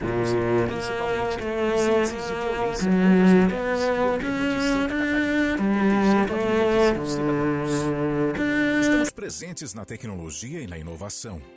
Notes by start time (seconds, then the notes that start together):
0.02 A#2
0.68 A#3
1.39 A3
2.09 A#3
2.80 F#3
3.50 B3
4.22 C#4
4.89 D4
5.58 G3
6.28 A3
6.95 D3
8.37 D4